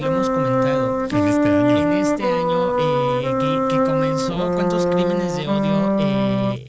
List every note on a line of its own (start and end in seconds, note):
0.00 1.09 C4
1.10 2.19 D4
2.20 3.21 B3
3.21 4.30 C4
4.35 5.44 F3
5.45 6.55 G3